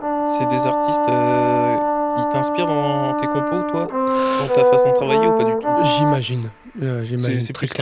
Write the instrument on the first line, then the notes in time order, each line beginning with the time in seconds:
trombone
0.00 D4
3.90 C4
4.46 B3
5.05 A3
5.62 D4